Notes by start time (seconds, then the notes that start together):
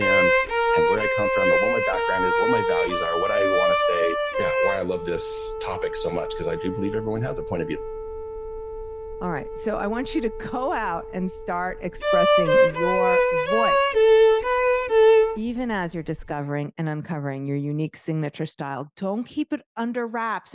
0.00 C5
0.49 A#4
0.97 C5
1.92 A#4
2.89 D5
4.33 C5
4.79 A4
12.01 D5
12.46 C5
12.75 B4
13.45 C#5
13.94 A4
14.42 B4
14.88 A4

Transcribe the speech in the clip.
am and where I come from and what my background is, what my values are, what I want to say. Yeah, why I love this topic so much because I do believe everyone has a point of view. All right. So I want you to go out and start expressing your voice. Even as you're discovering and uncovering your unique signature style, don't keep it under wraps